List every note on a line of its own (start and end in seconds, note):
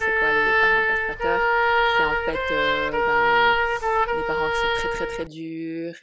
0.00 1.15 A4
1.19 2.33 A#4
2.33 2.91 C5
2.92 3.79 A#4
3.81 4.06 A4
4.06 5.23 A#4